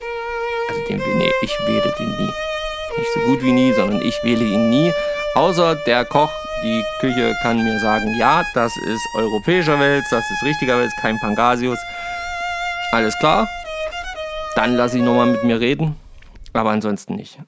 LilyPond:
\new Staff \with { instrumentName = "violin" } { \time 4/4 \tempo 4 = 123 ais'2 c''4 d''4 | dis''2 ais'4 c''4 | d''1~ | d''8 dis''2 f''4 g''8~ |
g''8 gis''4 ais''2 gis''8~ | gis''1 | f''1 | dis''8 f''16 fis''16 dis''4.~ dis''16 cis''4~ cis''16 | }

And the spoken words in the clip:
Also den, nee, ich wähle den nie. Nicht so gut wie nie, sondern ich wähle ihn nie. Außer der Koch, die Küche kann mir sagen, ja, das ist europäischer Wels, das ist richtiger Wels, kein Pangasius. Alles klar. Dann lasse ich nochmal mit mir reden. Aber ansonsten nicht.